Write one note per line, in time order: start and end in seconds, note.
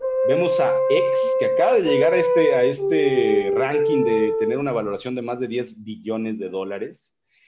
0.00 1.83 C5
1.83 2.76 B4
2.77 3.70 G4
3.70 4.62 A4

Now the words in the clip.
Vemos a X, que acaba de llegar a este, a este ranking de tener una valoración de más de 10 billones de dólares.